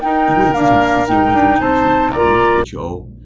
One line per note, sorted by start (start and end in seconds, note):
0.00 0.53 D#4
0.00 0.55 D#4
0.00 1.60 A#4
0.00 0.53 G5
0.53 1.06 A#3
0.53 1.08 D4
0.53 1.06 F5
1.07 2.13 D#4
1.07 1.33 D#4
1.07 1.60 G5
1.33 1.59 D4
1.60 2.13 C4
1.60 2.12 C5
1.60 2.10 A5
2.10 2.64 A#3
2.10 2.64 F4
2.10 2.64 D5
2.10 2.63 A#5